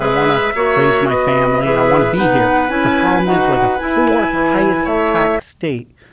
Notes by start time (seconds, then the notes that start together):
0.00 G#3 G#4 B4 E5
0.54 A#3 F#4 C#5
1.07 B3 B4 D#5
1.61 E3 G#4 E5
2.15 B3 D#4 F#5
2.68 C#4 E4 G#5
3.24 D#4 F#4 F#5
3.78 E4 G#5
4.32 E3
4.84 A3 C#5 E5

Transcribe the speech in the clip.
I want to raise my family. I want to be here. The problem is we're the fourth highest tax state.